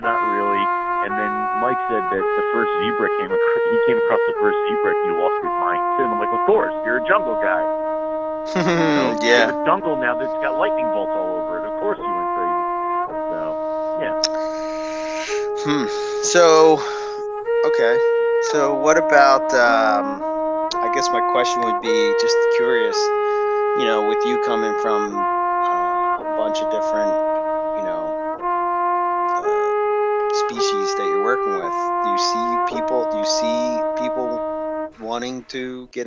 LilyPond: \new Staff \with { instrumentName = "trombone" } { \time 4/4 \tempo 4 = 55 f'4 fis'4 gis'4 ais'4 | gis'4 f'4 dis'2 | d'4 dis'2 f'4 | dis'2 gis'2 |
ais'4 dis'4 cis'8 dis'8 f'4 | ais'4 gis'2 f'4 | dis'2 f'4 gis'4 | g'4 f'4 dis'2 | }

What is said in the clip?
not really. And then Mike said that the first zebra came across, he came across the first zebra and he lost his mind. And I'm like, of course, you're a jungle guy. You know, yeah. A jungle now that's got lightning bolts all over it. Of course you went crazy. So, yeah. Hmm. So, okay. So, what about? Um, I guess my question would be just curious. You know, with you coming from uh, a bunch of different, you know, uh, species that you're working with, do you see people? Do you see people wanting to get